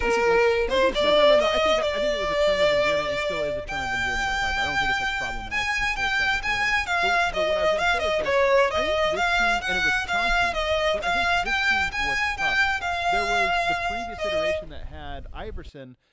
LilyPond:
\new Staff \with { instrumentName = "violin" } { \time 4/4 \tempo 4 = 131 ais'4. c''8 d''4 dis''4 | d''1 | g''1 | gis''4 g''4 gis''4 f''4 |
dis''4 f''8 dis''8 cis''4 dis''4 | f''4 fis''4 f''4 dis''4 | f''4 g''4 gis''4 g''4 | f''2. dis''4 | }